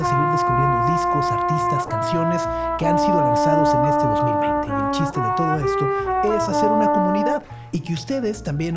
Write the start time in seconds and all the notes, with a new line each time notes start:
0.00 F4
1.88 E4
2.81 D4
4.66 C#4
5.13 F#4
5.60 G4
6.06 F#4
6.28 E4
6.49 D4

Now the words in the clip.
a seguir descubriendo discos, artistas, canciones que han sido lanzados en este 2020 y el chiste de todo esto es hacer una comunidad y que ustedes también